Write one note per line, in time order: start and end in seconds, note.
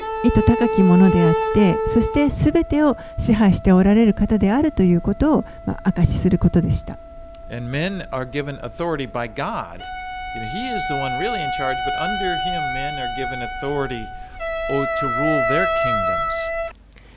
0.00 2.29 A4
2.29 9.79 E5
9.79 14.39 F#5
14.39 16.69 E5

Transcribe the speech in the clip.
意図高きものであってそして全てを支配しておられる方であるということを、まあ、証しすることでした。And men are given authority by God. You know, He is the one really in charge, but under Him, men are given authority oh, to rule their kingdoms.